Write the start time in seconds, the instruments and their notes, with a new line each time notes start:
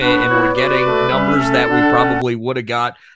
0.00 bassoon B3, clarinet D4, oboe F#4, flute B4
0.27 clarinet E4, flute C#5
0.54 clarinet F#4, oboe B4, flute D5
0.85 bassoon A3
1.09 bassoon G3, clarinet C#4, flute E5
1.36 bassoon A3, oboe A4
1.66 bassoon D3, clarinet D4, flute F#5
1.94 clarinet C#4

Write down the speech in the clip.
and we're getting numbers that we probably would have got